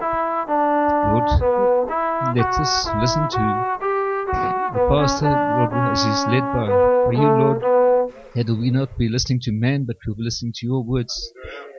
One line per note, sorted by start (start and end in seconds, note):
0.00 0.47 E4
0.47 1.39 D4
1.39 1.86 B3
1.89 2.36 E4
2.38 2.85 F#4
2.85 3.32 E4
3.32 3.79 F#4
3.81 4.27 G4
4.27 4.73 F#4
4.73 4.97 B3
4.98 5.21 C#4
5.23 5.70 D4
5.70 6.66 C#4
6.66 7.14 B3
7.15 7.60 A3
7.60 8.08 B3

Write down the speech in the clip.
Lord, let us listen to the pastor, Lord, as he's led by, by you, Lord. That we not be listening to man, but we'll be listening to your words.